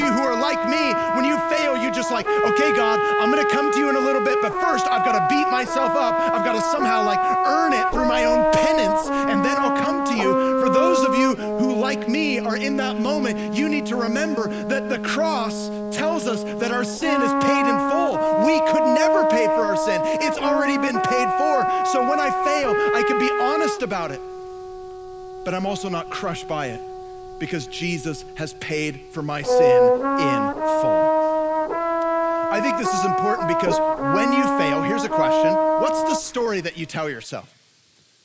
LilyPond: \new Staff \with { instrumentName = "trombone" } { \time 4/4 \tempo 4 = 53 e'2 gis'2 | fis'4 e'4 fis'4 dis'4 | cis'4 c'4 gis2~ | gis2. cis'4 |
dis'2 cis'8 fis'4. | gis'4 fis'2.~ | fis'2 b8 cis'8 dis'4 | e'4 fis'8 e'16 dis'16 cis'4 dis'4 | }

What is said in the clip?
you who are like me, when you fail, you're just like, okay, God, I'm to come to you in a little bit, but first I've got to beat myself up. I've got to somehow like earn it through my own penance, and then I'll come to you. For those of you who, like me, are in that moment, you need to remember that the cross tells us that our sin is paid in full. We could never pay for our sin, it's already been paid for. So when I fail, I can be honest about it, but I'm also not crushed by it because Jesus has paid for my sin in full. I think this is important because when you fail, here's a question What's the story that you tell yourself?